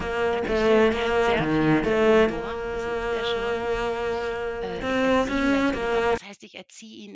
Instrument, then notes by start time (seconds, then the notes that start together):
cello
0.00 A#3
0.47 A3
0.92 A#3
1.38 D#3
1.83 A3
2.29 A#3
4.81 C4
5.28 C#4
5.73 A#3